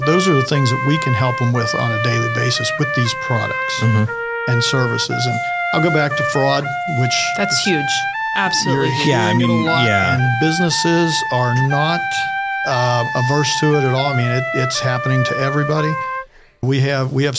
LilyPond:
\new Staff \with { instrumentName = "trumpet" } { \time 4/4 \tempo 4 = 118 d''4 c''2 d''4~ | d''4 dis''8 d''8 c''2 | ais'2 f''2 | d''8 dis''8 f''2 g''4 |
a''4 ais''4. c'''8 f''4 | g''4 a''2 g''4~ | g''4 a''2 g''8 f''8 | e''4 d''2 c''4 | }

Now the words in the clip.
Those are the things that we can help them with on a daily basis with these products Mm-hmm. and services. And I'll go back to fraud, which That's huge. absolutely. you're Absolutely. hearing Yeah, I it mean, a lot, yeah. and businesses are not uh, averse to it at all. I mean, it, it's happening to everybody. We have we have